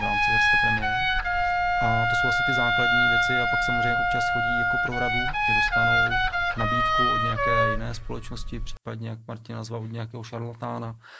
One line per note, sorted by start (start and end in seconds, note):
0.00 0.81 G#5
0.81 1.22 F#5
1.24 4.91 F5
4.91 5.31 F#5
5.33 5.71 G#5
5.71 6.09 F5
6.09 6.30 F#5
6.32 6.52 F5
6.57 7.35 D#5
7.35 7.76 C#5